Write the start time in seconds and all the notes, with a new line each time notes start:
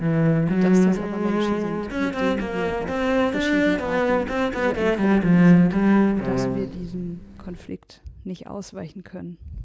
0.00 E3
0.48 F#3
0.94 G#3
1.90 C#4
2.13 C4
2.39 A#3
2.88 C4
3.33 D4
3.79 B3
4.28 C4
4.53 B3
4.75 A3
4.98 G3
5.23 F3
5.72 G3
6.20 C3